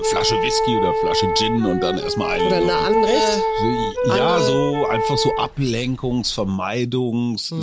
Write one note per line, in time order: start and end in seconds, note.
0.00 1.58 A4
1.58 1.97 F#4
1.98 2.37 G#4
2.37 3.95 A4
3.95 4.72 B4
4.72 5.51 A4